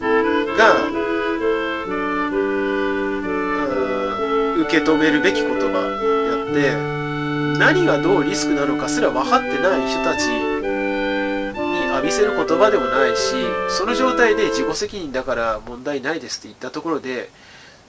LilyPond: <<
  \new Staff \with { instrumentName = "oboe" } { \time 4/4 \tempo 4 = 130 a'8 b'8 c''4 b'4 c''4 | d''4 b'2 d''4 | e''2 fis''2 | e''2 fis''2~ |
fis''1 | g''4 a''2 g''4~ | g''4 a''4 g''8 f''8 e''4~ | e''4 d''4 e''4 c''4 | }
  \new Staff \with { instrumentName = "clarinet" } { \time 4/4 e'4 a'4 gis'4 a'4~ | a'4 g'2 a'4 | b'4 a'2 b'4~ | b'4 a'2.~ |
a'1 | b'4 e''4 d''8 a'8 b'4~ | b'4 d''2 c''4~ | c''2 b'4 a'4 | }
  \new Staff \with { instrumentName = "clarinet" } { \time 4/4 c'8 d'8 e'2. | d'1~ | d'4 cis'4 d'2~ | d'4 cis'4 d'2~ |
d'1~ | d'8 g'4. fis'4 d'4~ | d'4 f'4 g'2 | a'2 e'2 | }
  \new Staff \with { instrumentName = "tuba" } { \time 4/4 a4~ a16 b16 c'16 d'16 e'4 a4 | fis4 g2 fis4 | g4 a4 d'8 cis'8 b8 a8 | g4 a4 d2~ |
d2 d'2 | b4 c'4 d'4 g4~ | g4 d'8 c'8 b4 c'8 b8 | a8 g8 fis4 gis4 a4 | }
>>